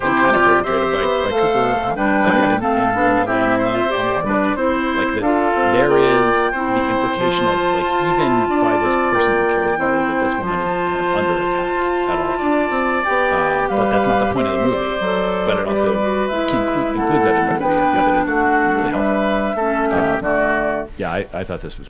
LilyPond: <<
  \new Staff \with { instrumentName = "flute" } { \time 4/4 \tempo 4 = 92 c''8 d''8 e''4 f''4 g''4 | f''4 e''4 d''4 c''4 | f''4 g''2 a''4~ | a''2 g''2 |
a''1 | g''4 f''4 e''8 d''4.~ | d''4 e''4 fis''4 g''4 | fis''4 e''2 d''4 | }
  \new Staff \with { instrumentName = "oboe" } { \time 4/4 g'4 c''2 b'4 | a'4 g'8 c''4 b'8 c''4 | a'4 d''4 c''2~ | c''4 d''2 c''4~ |
c''2. d''4~ | d''4 b'4 c''2 | b'2 a'4 b'4 | fis'4 b'4 a'8 g'8 fis'4 | }
  \new Staff \with { instrumentName = "clarinet" } { \time 4/4 e'8 f'8 g'4 a'4 d'4 | c'8 d'8 e'8. f'16 g'8 d'8 e'4 | f'2 e'4 f'4~ | f'2. e'4 |
f'1 | g'2. a'4 | g'8 fis'8 e'2 d'4~ | d'2 cis'4 a4 | }
  \new Staff \with { instrumentName = "bassoon" } { \time 4/4 c4 c'8 b8 a4 g4 | a8 b8 c'4 g'8 g8 c'4 | d'8 c'8 ais4 c'4 f4 | f'8 e'8 d'8 c'8 ais4 c'4 |
f2 f'8 e'8 d'8 c'8 | b4 g4 c'4 fis4 | g4 gis4 a4 b4 | a4 g4 a4 d4 | }
>>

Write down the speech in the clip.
and kind of perpetrated by by Cooper Hoffman, like Oh, yeah. in, in when they're laying on the on the waterbed today, like that, there is the implication of like even by this person who cares about it that this woman is kind of under attack at all times, uh, but that's not the point of the movie. But it also inclu- includes that in the But movie. I think yeah. that is really helpful. Yeah. Um, yeah, I, I thought this was